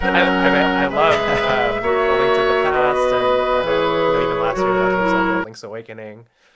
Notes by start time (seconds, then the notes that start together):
0.00 F#3 C#4 A#4 F#5
0.89 G#3 G#4 B4 E5
1.82 A#3 F#4 C#5
2.72 B3 B4 D#5
3.62 E3 G#4 C#5
4.51 F#3 F#4 A#4
4.99 E4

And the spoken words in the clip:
I, I, I love um, A Link to the Past, and um, you know, even last year, Legend of Zelda: Link's Awakening.